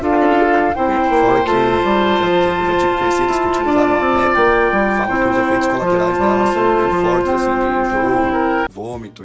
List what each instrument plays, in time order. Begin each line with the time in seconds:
0.00 bassoon D4, clarinet F4, oboe A4, flute F5
0.74 bassoon C4, clarinet E4, oboe C5, flute G5
1.09 bassoon A#3
1.44 bassoon A3, clarinet F4, flute A5
1.84 bassoon G3
2.21 bassoon F3
2.91 bassoon F4
3.27 bassoon E4
3.64 bassoon D4, oboe D5
4.00 bassoon C4
4.34 bassoon A#3, flute G5
4.72 bassoon G3
5.07 bassoon C4, clarinet E4, oboe C5
5.79 bassoon F3, clarinet F4, flute A5
6.18 bassoon G3
6.53 bassoon A3
6.90 bassoon F3
7.23 bassoon C4, flute G5
7.94 clarinet E4
8.32 oboe A#4